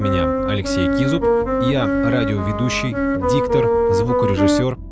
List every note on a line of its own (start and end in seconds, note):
0.00 0.58 C4
0.63 1.20 C#4
1.20 1.44 A#3
1.44 1.73 C4
1.76 2.33 C#4
2.35 2.90 G#3
2.90 3.19 C#4
3.20 3.48 B3
3.48 4.05 A#3
4.06 4.35 B3
4.35 4.64 D4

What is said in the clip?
меня Алексей Кизуб. Я радиоведущий, диктор, звукорежиссер.